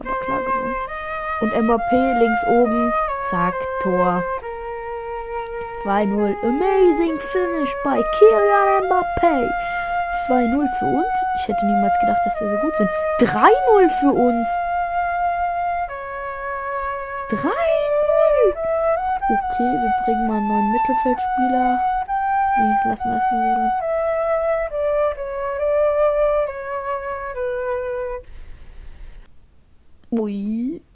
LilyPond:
\new Staff \with { instrumentName = "flute" } { \time 4/4 \tempo 4 = 68 c''4 dis''4 f''4 dis''8 cis''8 | c''4 ais'2 gis'4 | cis''4 dis''4 f''2 | fis''4 f''4 dis''4 fis''4 |
f''2 cis''2 | d''4 e''8 fis''16 g''16 fis''4 a''4 | fis''4 g''4 fis''4 e''4 | d''8 cis''8 d''4 cis''4 b'4 | }